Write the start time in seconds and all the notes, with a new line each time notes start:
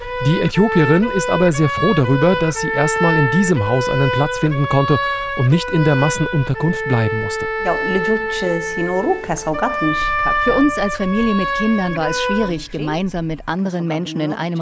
0.00 B4
0.54 A4
1.00 B4
1.52 C#5
2.02 B4
2.55 A4
3.55 B4
4.50 C#5
5.50 B4
6.54 A4
9.52 D5
10.98 C#5
12.00 B4